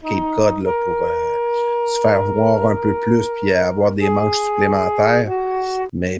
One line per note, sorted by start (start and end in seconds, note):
0.00 0.63 D#4
0.63 3.97 A#4
3.97 5.23 G#4
5.23 5.87 F#4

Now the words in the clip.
Cape Cod là, pour euh, se faire voir un peu plus puis avoir des manches supplémentaires. Mais